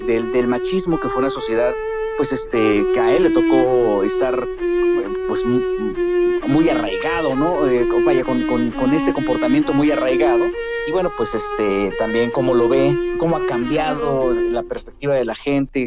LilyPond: \new Staff \with { instrumentName = "viola" } { \time 4/4 \tempo 4 = 131 fis'2 g'4 a'4~ | a'4. g'8 fis'4 e'4 | fis'2 f'4 fis'4~ | fis'4 f'4 dis'4 ais'4 |
gis'8 fis'8 f'4 dis'4 cis'4 | dis'4 cis'8 dis'8 f'4 ais'4 | gis'2 ais'4 f'4~ | f'4 fis'8 f'16 dis'16 cis'16 c'16 ais8 f'4 | }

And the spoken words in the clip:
del- del machismo, que fue una sociedad, pues, este, que a él le tocó estar, eh, pues, muy arraigado, ¿no? Eh, vaya, con, con, este comportamiento muy arraigado. Y bueno, pues, este, también cómo lo ve, cómo ha cambiado la perspectiva de la gente